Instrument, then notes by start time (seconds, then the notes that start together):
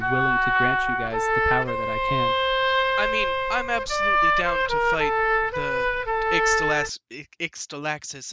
oboe
0.00 F#4
1.12 A4
1.66 C5
3.89 D5
4.44 C5
4.69 A#4
4.98 A4
5.52 B4
6.06 A4